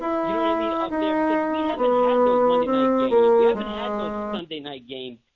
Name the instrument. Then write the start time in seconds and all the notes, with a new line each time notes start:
bassoon
0.00 E4
0.89 D#4
1.76 B3
2.65 C4
3.09 A#3
3.53 G#3